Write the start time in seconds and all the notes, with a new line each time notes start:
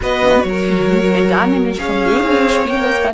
0.00 B3 F#4 B4 D#5
0.41 F#3 C#5
0.48 A#4
1.77 C#4 G#4 C#5 F5
2.22 C4
2.67 A#3 A#4 G5